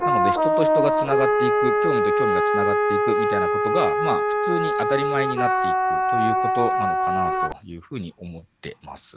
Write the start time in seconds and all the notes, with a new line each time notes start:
0.00 F4
0.36 D#4
1.08 G#4
5.36 F#4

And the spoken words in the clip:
なので、人と人がつながっていく、興味と興味がつながっていくみたいなことが、まあ、普通に当たり前になっていくということなのかなというふうに思ってます。